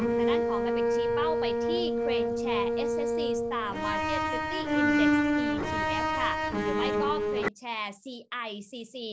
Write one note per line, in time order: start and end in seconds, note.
0.00 3.73 A#3
3.73 4.65 D#4
4.65 5.59 D4
5.63 6.52 D#4
6.52 7.46 G#3